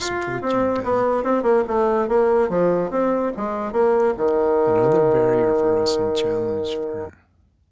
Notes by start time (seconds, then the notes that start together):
0.00 F4
0.41 C4
0.84 B3
1.23 C4
1.42 A#3
1.67 A3
2.08 A#3
2.49 F3
2.90 C4
3.36 G#3
3.72 A#3
4.17 D#3